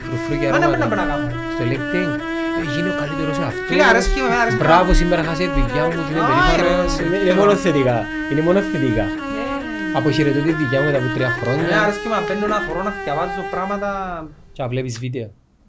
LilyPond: \new Staff \with { instrumentName = "cello" } { \time 4/4 \tempo 4 = 137 e'2 d'4 e'4 | d'4 e'4 d'4 cis'4 | fis'4 g'4 fis'8 e'8 dis'4 | cis'4 b8 cis'8 dis'4 cis'4 |
dis'4 cis'4 dis'2~ | dis'4 cis'4 dis'2 | f'4 dis'8 f'8 g'8 dis'8 gis'4~ | gis'8 f'8 g'2. | }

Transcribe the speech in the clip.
φρουφρού και Μα να μην αρώματα. να κάνω ρε. Στο LinkedIn. Ε, γίνε ο καλύτερος εαυτός. Φίλε, αρέσκει με, εμένα αρέσκει με. Μπράβο, σήμερα χάσε τη δουλειά μου και είμαι Άι, περήφανος. ρε, Είναι είναι θέλω. μόνο θετικά. Είναι μόνο θετικά. Ε, Αποχαιρετώ τη δουλειά μου μετά από τρία Εμένα χρόνια αρέσκει με να μπαίνω να θωρώ, να θυκευάζω πράγματα και να βλέπεις βίντεο.